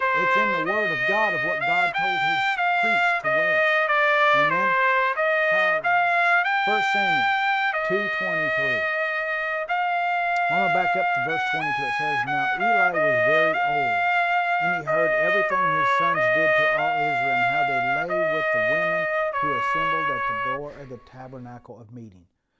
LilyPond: \new Staff \with { instrumentName = "trumpet" } { \time 4/4 \tempo 4 = 93 c''4 dis''4. f''8 g''4 | f''4 dis''4 d''4 c''4 | dis''4 f''4 g''2 | dis''2. f''4~ |
f''4. fis''8 gis''4 fis''8 f''8 | dis''4 f''2 dis''4 | cis''4 dis''4 f''2 | dis''2 cis''2 | }